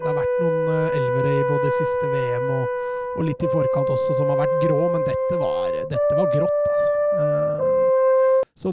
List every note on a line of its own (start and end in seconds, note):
0.00 3.38 B4
3.39 5.93 C5
5.93 7.59 D5
7.59 8.43 C5